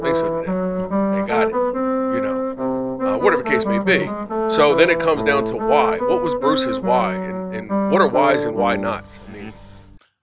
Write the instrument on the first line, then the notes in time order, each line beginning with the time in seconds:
bassoon
0.00 E3
0.46 F#3
0.89 G3
1.28 A3
1.51 B3
1.72 C4
2.56 C3
2.98 C4
3.18 B3
3.44 A3
3.63 G3
3.84 F#3
4.05 G#3
4.29 A3
4.67 E3
5.14 A2
5.56 A3
5.97 B3
6.39 C4
6.81 F#3
7.68 G3
8.11 D3
8.53 G2